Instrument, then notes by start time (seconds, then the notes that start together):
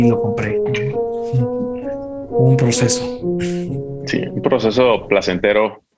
tuba
0.00 A#3
0.46 G#3
0.92 A#3
1.37 B3
1.82 C#4
2.31 A#3
2.74 B3
3.21 F3
3.67 C#3
4.12 F#3